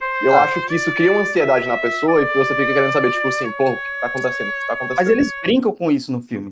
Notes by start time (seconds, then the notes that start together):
0.00 C5
0.69 D5
1.39 E5
2.07 D5
3.43 C#5